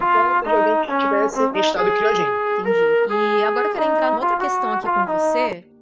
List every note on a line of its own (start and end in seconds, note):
0.00 0.44 F4
0.45 0.88 D#4
0.88 1.32 C#4
1.35 1.53 C4
1.53 1.75 D#4
1.77 2.64 G#4
2.64 3.08 A#4
3.09 3.75 G#4
3.77 4.21 D#4
4.21 4.40 F4
4.40 4.84 F#4
4.85 5.07 F4
5.07 5.51 D#4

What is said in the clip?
ponto de alguém que estivesse em estado criogênico. Entendi. E agora eu quero entrar numa outra questão aqui com você.